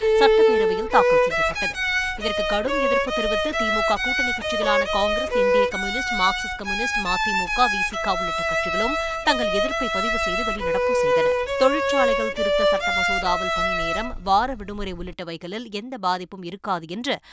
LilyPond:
\new Staff \with { instrumentName = "violin" } { \time 4/4 \tempo 4 = 136 a'2 b'4 e''8 gis''8 | fis''4 dis''4 cis''4 dis''4 | e''4 fis''4 dis''8 cis''8 dis''4 | b'4 fis''2 gis''4 |
a''4 gis''4 e''2~ | e''4 dis''4 e''2 | b'2 cis''2 | d''4 f''4 e''2 | }